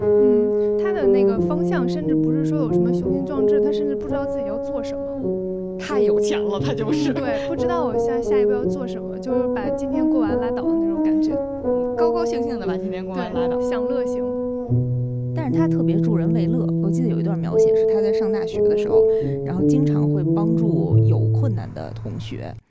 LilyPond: \new Staff \with { instrumentName = "tuba" } { \time 4/4 \tempo 4 = 89 gis4. g8 f4 dis4 | f8 fis8 gis4 cis'4.~ cis'16 fis16~ | fis8. gis4 cis4 cis'8 b8 ais16~ | ais16 gis8 fis4 b8 cis'8 dis'8 b8 e'16~ |
e'16 dis'8 cis'8 b8 ais4 fis4 b16~ | b4.~ b16 b,4~ b,16 e4~ | e2 a4. gis8 | a8 cis8 d4 e4 a,4 | }